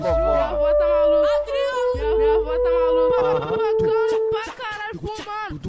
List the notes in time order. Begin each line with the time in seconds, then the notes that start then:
0.00 E5
0.50 D5
1.47 C#5
1.73 B4
1.98 A4
2.45 B4
3.46 A4